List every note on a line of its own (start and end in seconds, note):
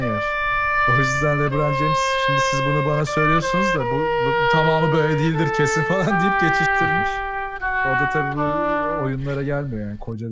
0.00 1.50 D5
1.50 3.02 C5
3.06 3.41 D5
3.41 3.78 C5
3.78 5.30 A#4
5.33 6.08 A4
6.08 7.60 G4
7.60 8.35 F#4
8.35 9.11 D4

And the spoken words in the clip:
yer. O yüzden LeBron James şimdi siz bunu bana söylüyorsunuz da bu, bu tamamı böyle değildir kesin falan deyip geçiştirmiş. O da tabii bu oyunlara gelmiyor yani. Koca